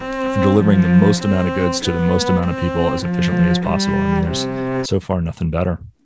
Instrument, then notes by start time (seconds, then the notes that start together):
cello
0.00 C4
0.58 F3
1.19 C4
1.84 B3
2.43 C4
3.01 F3
3.64 G3
4.26 C3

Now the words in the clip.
for delivering the most amount of goods to the most amount of people as efficiently as possible. I mean, there's so far nothing better.